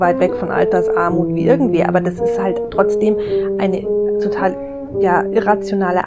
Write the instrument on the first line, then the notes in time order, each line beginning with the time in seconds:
tuba
0.02 C4
0.27 B3
0.51 A3
1.09 E3
1.62 F3
2.18 A#3
2.72 G#3
3.27 G3
3.83 G#3
4.37 C#4
4.92 G3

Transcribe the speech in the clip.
weit weg von Altersarmut wie irgendwie. Aber das ist halt trotzdem eine total ja irrationale